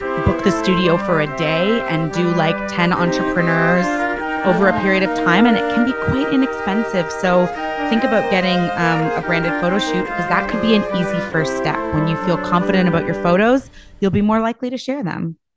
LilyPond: <<
  \new Staff \with { instrumentName = "flute" } { \time 4/4 \tempo 4 = 143 c''2 d''4 e''4~ | e''4 d''2 c''4 | dis''4 f''4 g''4 f''8 g''16 gis''16 | f''2 dis''2~ |
dis''4. f''8 g''2 | f''2 g''2 | f''4 d''2 c''4~ | c''2 b'2 | }
  \new Staff \with { instrumentName = "trumpet" } { \time 4/4 g'4 a'8 c''4 b'8 c''4~ | c''4 b'2 g'4 | c''4. ais'4. c''4 | ais'1~ |
ais'2 dis''2~ | dis''4 d''8 c''8 ais'4 c''4~ | c''2 b'4 g'4 | a'2 g'2 | }
  \new Staff \with { instrumentName = "cello" } { \time 4/4 e'2 g'2~ | g'2. dis'4 | g'4 f'4 dis'8 d'8 dis'4~ | dis'4 d'4 g'2~ |
g'4. gis'8 ais'4 c''4~ | c''4 ais'8 gis'8 g'8 f'8 dis'4 | f'8 g'8 gis'4 g'8 f'8 e'4~ | e'4 d'2. | }
  \new Staff \with { instrumentName = "bassoon" } { \time 4/4 c'8 b8 a4 g4 c'4~ | c'4 g2 c4 | c'4 d'4 dis'4 gis4 | ais2 dis2~ |
dis2 dis'8 d'8 c'8 ais8 | gis4 ais4 dis'8 d'8 c'8 ais8 | gis8 g8 f4 g4 c4 | a8 g8 fis4 g2 | }
>>